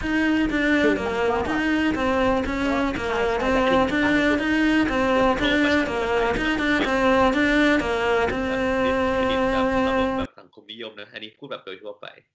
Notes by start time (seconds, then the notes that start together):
0.01 D#4
0.50 D4
0.96 A#3
1.45 D#4
1.94 C4
2.45 C#4
2.96 A#3
3.40 C4
3.90 D4
4.38 D#4
4.88 C4
5.39 D4
5.86 A#3
6.36 D#4
6.58 D4
6.84 C4
7.33 D4
7.80 A#3
8.30 C4